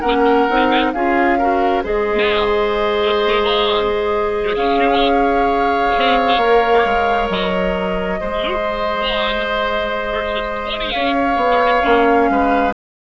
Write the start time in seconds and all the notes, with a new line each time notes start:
0.00 A#3 C#4 A#4 F#5
0.48 C4 D#4
0.92 C#4 F4 G#4 F5
1.38 F#4 A#4
1.83 G#3 G#4 C5 D#5
4.55 C#4 C#5 F5
5.97 C4
6.37 A#3 A#4
6.85 G#3
7.29 F#3 D#5
8.18 G#3 G#4 C5
10.90 C#4 C#5 F5
11.36 B3
11.81 A#3 C#4
12.29 G#3 B4